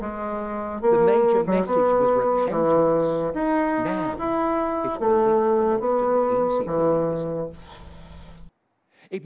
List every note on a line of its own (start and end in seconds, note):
0.00 0.81 G#3
0.81 1.44 A#3
1.46 1.66 F#3
1.66 2.49 B3
2.50 3.33 E3
3.33 4.17 D#4
4.18 4.99 E4
4.99 5.79 A3
5.79 6.62 B3
6.66 7.49 E3